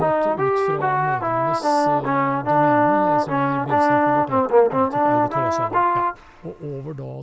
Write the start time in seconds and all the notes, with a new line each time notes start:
0.00 D#4
0.38 G4
0.81 F#4
1.21 E4
1.62 D4
2.04 C#4
2.45 D4
3.27 C#4
3.70 D4
4.28 C4
4.50 A#3
4.71 C4
4.91 D4
5.30 E4
5.73 F4